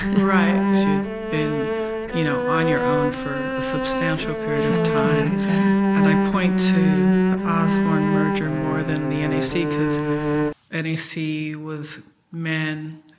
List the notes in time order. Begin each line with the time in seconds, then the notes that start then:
0.01 G3
1.03 A3
2.10 B3
3.12 C4
4.20 A3
5.27 G3
6.33 F#3
7.37 G3
8.43 C3
9.50 D3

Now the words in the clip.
Right. So You'd been, you know, on your own for a substantial period of time. years, yeah. And I point to the Osborne merger more than the NAC because NAC was men,